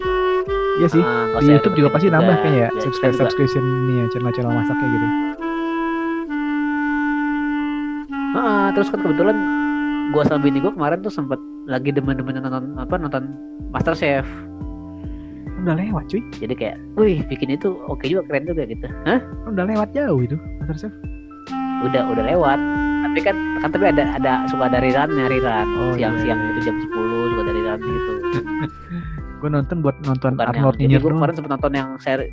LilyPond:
\new Staff \with { instrumentName = "clarinet" } { \time 4/4 \tempo 4 = 67 fis'8 g'8 a'4. g'8 fis'4~ | fis'4 d'4 e'4 d'4~ | d'4 cis'4 d'4. cis'8 | d'1~ |
d'1~ | d'1 | c'4 d'4 dis'8 d'8 c'4 | g'8 f'8 dis'4 f'4 fis'8 f'16 dis'16 | }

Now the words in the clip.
Iya sih. Ah, Di YouTube juga pasti nambah kayaknya ya subscribe juga- subscription ini ya channel-channel masaknya gitu. Heeh, terus kan kebetulan gua sama bini gua kemarin tuh sempet lagi demen-demen nonton apa nonton Masterchef Udah lewat cuy. jadi kayak wih bikin itu oke juga keren juga gitu hah Udah lewat jauh itu Masterchef. udah udah lewat tapi kan kan tapi ada ada suka ada rerunnya rerun Oh, iya, siang-siang iya, gitu jam 10 suka ada rerun gitu Gue nonton buat nonton bukan yang Arnold jadi nyinyir gue kemarin sempet nonton yang seri